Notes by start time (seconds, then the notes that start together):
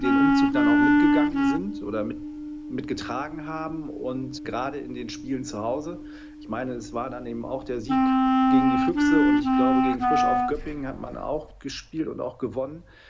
0.00 C#4
0.52 D4
1.31 C#4
1.57 D4
7.87 C4
8.93 D4
9.42 C4
9.99 B3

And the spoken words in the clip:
den Umzug dann auch mitgegangen sind oder mit, mitgetragen haben und gerade in den Spielen zu Hause. Ich meine, es war dann eben auch der Sieg gegen die Füchse und ich glaube, gegen Frisch auf Göppingen hat man auch gespielt und auch gewonnen